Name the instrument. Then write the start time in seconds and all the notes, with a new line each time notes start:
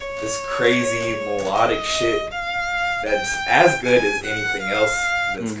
violin
0.00 C#5
1.53 D#5
2.31 F5
3.06 G5
3.84 G#5
4.23 F#5
4.59 F5